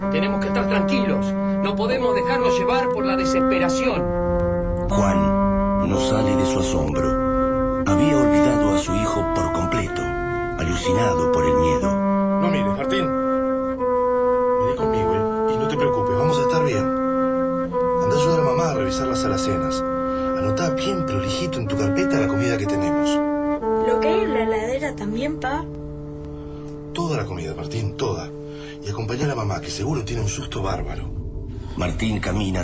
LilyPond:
\new Staff \with { instrumentName = "bassoon" } { \time 4/4 \tempo 4 = 61 g2 b4 c'4 | f4 g4 c4 c'4 | d'4 e'4 f'4 b4 | g4 c'4 b4 a4 |
b4 c'4 b4 c'4~ | c'2 cis'4 d'4 | a4 d2.~ | d1 | }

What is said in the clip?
Tenemos que estar tranquilos. No podemos dejarnos llevar por la desesperación. Juan no sale de su asombro. Había olvidado a su hijo por completo, alucinado por el miedo. No mires, Martín. Vení conmigo, ¿eh? Y no te preocupes, vamos a estar bien. Anda a ayudar a mamá a revisar las alacenas. Anotá bien prolijito en tu carpeta la comida que tenemos. ¿Lo que hay en la heladera también, pa? Toda la comida, Martín, toda. Y acompañá a la mamá, que seguro tiene un susto bárbaro. Martín camina